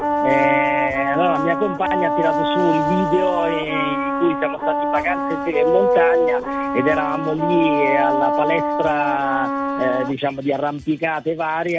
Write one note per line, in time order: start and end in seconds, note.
0.00 0.92 D4
0.93 1.80 C#4
1.80 3.65 D4
3.65 4.58 C#4
4.60 5.05 D4
5.05 5.50 C#4
5.50 6.42 B3
6.44 7.37 C#4
7.37 9.20 D4
9.20 10.12 C#4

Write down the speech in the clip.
Eh, allora la mia compagna ha tirato su il video eh, in cui siamo stati in vacanza insieme in montagna ed eravamo lì alla palestra eh, diciamo di arrampicate varie.